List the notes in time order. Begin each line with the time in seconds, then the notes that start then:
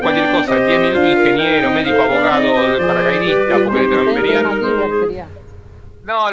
0.00 B3 D4 D5 G5
0.46 C4 G4 C5 D#5
0.91 D4 F4 F5
1.16 A#4
1.38 D#4 G5
1.61 C4 D#5
1.84 A3 C5 F5
2.08 B3 D4 D5
2.31 C4 D#4 D#5
2.53 G4 C5
2.78 F3 G#4 D5
3.24 G3 G4 B4
3.47 F4
3.67 C4 D#4 G4 C5
4.15 G3 A#4
4.62 G#3 C5
4.88 G#4